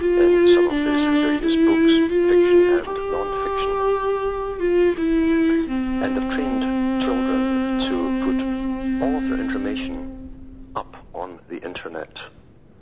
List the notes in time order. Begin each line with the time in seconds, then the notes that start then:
0.00 F4
0.69 D4
1.43 E4
2.10 F4
2.85 G4
4.59 F4
4.97 E4
5.67 C4